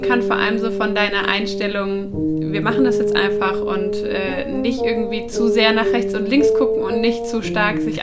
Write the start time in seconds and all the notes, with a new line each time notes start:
0.00 G3
2.13 D#3
2.68 G#3
4.26 C#4
4.52 C4
4.77 A#3
5.33 G#3
5.81 G3
6.37 A3
6.89 A#3
7.43 F3
7.69 D#3